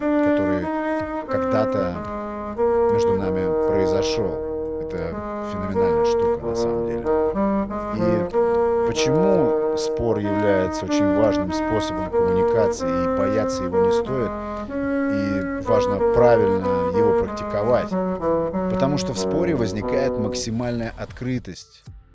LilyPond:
\new Staff \with { instrumentName = "bassoon" } { \time 4/4 \tempo 4 = 94 d'4 dis'4 c'4 gis4 | ais4 dis2. | gis4 ais4 ais,4 dis8 g8 | gis8 f8 ais4 dis2 |
dis'4 d'4 dis'4 ais4 | c'4. ais8 gis4 cis'4~ | cis'8 b8 ais4 b8 ais8 gis4 | fis8 e8 fis4 fis,4 b,4 | }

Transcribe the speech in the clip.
который когда-то между нами произошел. Это феноменальная штука на самом деле. И почему спор является очень важным способом коммуникации и бояться его не стоит, и важно правильно его практиковать? Потому что в споре возникает максимальная открытость.